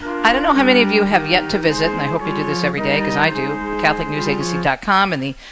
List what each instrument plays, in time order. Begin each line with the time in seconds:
0.00 cello A#3, clarinet D4, saxophone F4, trumpet A#4
0.54 cello G3, saxophone G4
1.08 cello D#3, clarinet D#4
1.63 cello G#3, saxophone G#4, trumpet C5
2.19 cello G3, clarinet F4, trumpet C#5
2.48 cello F3
2.74 cello G3, clarinet D#4, saxophone A#4, trumpet D#5
3.27 cello G#3, saxophone G#4, trumpet C5
4.13 cello G3, clarinet F4
4.38 cello F3, trumpet C#5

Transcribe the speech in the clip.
I don't know how many of you have yet to visit, and I hope you do this every day because I do, CatholicNewsAgency.com and the